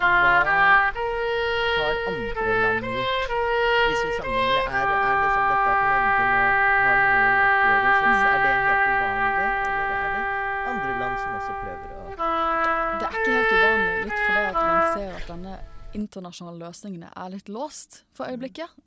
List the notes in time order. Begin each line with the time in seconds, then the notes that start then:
0.00 F4
0.44 G4
0.94 A#4
2.35 A4
2.81 C5
3.28 A#4
4.23 C5
4.71 G4
12.17 E4
13.12 A4
14.08 G#4
14.52 E4